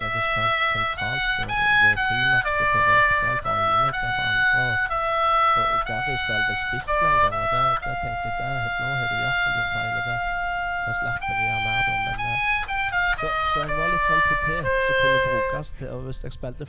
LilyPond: \new Staff \with { instrumentName = "oboe" } { \time 4/4 \tempo 4 = 123 e''2 fis''4 gis''4 | fis''4 d''2 e''4 | fis''2 e''2 | fis''2 d''4 e''4 |
f''1~ | f''2. g''4~ | g''4 gis''4 g''8 f''8 dis''4 | d''2 c''2 | }